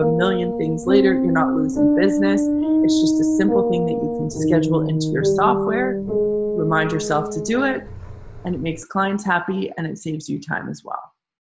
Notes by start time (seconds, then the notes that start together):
0.00 A#3
0.87 C4
1.76 D4
2.61 D#4
3.47 A#3
4.35 D#3
5.20 G3
6.08 G#3